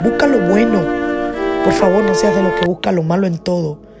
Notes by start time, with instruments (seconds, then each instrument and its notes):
0.00 tuba A#3, cello D4, flute F4, clarinet D5
1.33 cello E4, flute G4
1.79 tuba A3, cello F4, flute A4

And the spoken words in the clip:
Busca lo bueno, por favor, no seas de lo que busca lo malo en todo,